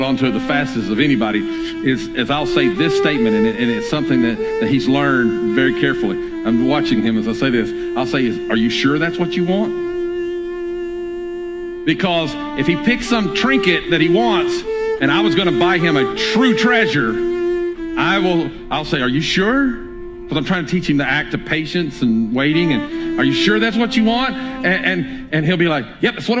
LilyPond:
\new Staff \with { instrumentName = "viola" } { \time 4/4 \tempo 4 = 76 c'4 e'2 f'8 g'8 | a'8 ais'8 e'8 a'8 f'2 | e'4 f'2.~ | f'2.~ f'8 d'8~ |
d'8 g'4 f'4 a'8 e'8 f'8 | g'8 a'4 f'4 e'4 f'8~ | f'1~ | f'8 d'8 e'4 c'2 | }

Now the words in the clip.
on to it the fastest of anybody, is, as I'll say this statement, and, it, and it's something that, that he's learned very carefully. I'm watching him as I say this. I'll say, is, Are you sure that's what you want? Because if he picks some trinket that he wants, and I was going to buy him a true treasure, I will, I'll say, Are you sure? Because I'm trying to teach him the act of patience and waiting. And are you sure that's what you want? And, and, and he'll be like, Yep, that's what